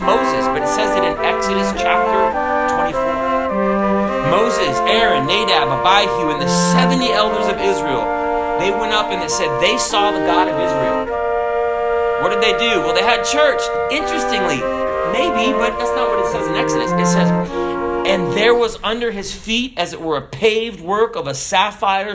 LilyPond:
<<
  \new Staff \with { instrumentName = "flute" } { \time 4/4 \tempo 4 = 103 c''4 d''4 e''4 f''8 a''8 | g''4 e''4 d''4 dis''4 | f''4 d''2 c''4 | f''1 |
d''4 ais'4 dis''4 f''4~ | f''1 | g''4 dis''4 f''8 dis''8 d''4 | c''2 ais'2 | }
  \new Staff \with { instrumentName = "saxophone" } { \time 4/4 g'2 b'4 c''4 | d''4 c''4. b'8 c''4~ | c''4 ais'2 a'4 | c''4 ais'2.~ |
ais'4 g'4 a'4 d''4~ | d''1~ | d''4 c''2 ais'4~ | ais'4 a'4 f'2 | }
  \new Staff \with { instrumentName = "trombone" } { \time 4/4 e'4 d'4 g'4 f'8 e'8 | d'4 e'8 f'8 g'2 | f'1~ | f'8 dis'8 d'2. |
f'4 dis'2 ais'4~ | ais'1 | g'2 f'2 | g'4 f'8 dis'8 cis'2 | }
  \new Staff \with { instrumentName = "cello" } { \time 4/4 c'4 b4 a8 g8 a4 | b4 c'4 g4 c'8 ais8 | a4 ais2 f4 | a4 ais2.~ |
ais4 dis'4 c'4 ais4~ | ais1 | b4 c'8 ais8 a4 ais4 | dis4 f4 ais2 | }
>>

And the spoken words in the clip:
Moses, but it says it in Exodus chapter 24. Moses, Aaron, Nadab, Abihu, and the 70 elders of Israel, they went up and they said they saw the God of Israel. What did they do? Well, they had church. Interestingly, maybe, but that's not what it says in Exodus. It says, and there was under his feet, as it were, a paved work of a sapphire